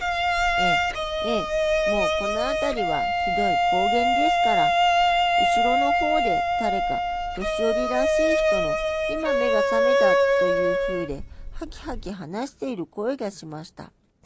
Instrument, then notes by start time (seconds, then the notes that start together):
violin
0.00 F5
0.94 D#5
2.76 F5
7.41 D#5
9.24 C#5